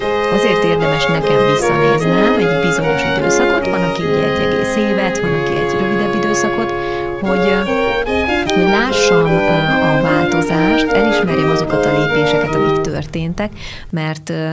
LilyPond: <<
  \new Staff \with { instrumentName = "oboe" } { \time 4/4 \tempo 4 = 149 dis''2 f''4 dis''4 | cis''4 dis''4 f''4 fis''4 | f''4 dis''2.~ | dis''4 cis''2.~ |
cis''2 f''4 g''4 | gis''4 g''4 f''4 g''4~ | g''4 f''4 g''4 f''4 | dis''4 f''2 dis''4 | }
  \new Staff \with { instrumentName = "violin" } { \time 4/4 c''2 cis''4 c''4 | ais'4 gis'2 ais'4 | f'4 ais'4 gis'2~ | gis'1~ |
gis'2 cis''2 | dis''8 f''8 dis''8 ais'8 c''4 b'4 | c''4. ais'2 gis'8 | g'4 c''4 ais'2 | }
  \new Staff \with { instrumentName = "horn" } { \time 4/4 gis'1 | f'4 dis'4 cis'2~ | cis'2 c'2~ | c'4 f'2.~ |
f'2 gis'4 ais'4 | gis'8 f'8 g'4 gis'4 d'4 | dis'4 f'4 dis'4 d'4 | dis'2 d'4 g'4 | }
  \new Staff \with { instrumentName = "tuba" } { \time 4/4 gis2 cis'4 gis4 | ais4 c'4 cis'4 ais4 | gis4 fis4 gis2~ | gis4 cis2.~ |
cis2 cis'4 c'8 ais8 | c'8 d'8 dis'8 g8 gis4 g4 | c'4 d'4 dis'4 ais4 | c'8 ais8 gis4 ais4 dis4 | }
>>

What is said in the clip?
azért érdemes nekem visszanéznem egy bizonyos időszakot, van, aki ugye egy egész évet, van, aki egy rövidebb időszakot, hogy hogy lássam a változást, elismerjem azokat a lépéseket, amik történtek, mert